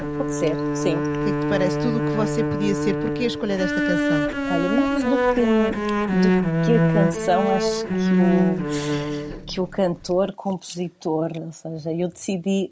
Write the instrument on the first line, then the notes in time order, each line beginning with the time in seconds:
cello
0.00 D3
3.58 D4
4.32 C#4
5.01 B3
5.37 A3
5.74 G#3
6.08 F#3
6.43 E3
7.13 A3
7.89 F#3
8.58 D3